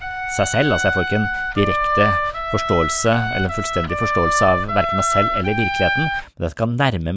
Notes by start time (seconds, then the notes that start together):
0.00 F#5
1.55 D5
2.33 E5
3.10 F#5
3.48 E5
3.89 D5
4.67 E5
5.43 G5